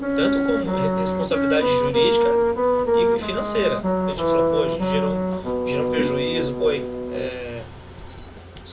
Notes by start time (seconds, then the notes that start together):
0.00 C#4
0.65 F#3
1.29 C#4
1.59 B3
1.92 A#3
2.54 B3
2.85 A#3
3.20 G#3
3.82 F#3
4.16 E3
4.78 F#3
5.41 B2